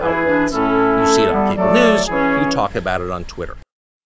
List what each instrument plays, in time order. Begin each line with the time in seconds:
0.00 bassoon E3, clarinet E4, oboe G#4, flute B4
0.26 clarinet D4
0.50 bassoon A2, clarinet C#4, oboe E4, flute A4
1.04 bassoon A3
1.26 bassoon G3, clarinet B3
1.55 bassoon F#3, clarinet A3, oboe A4, flute D5
2.05 bassoon E3, clarinet C#4, oboe G#4, flute C#5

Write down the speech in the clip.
outlets. You see it on cable news, you talk about it on Twitter.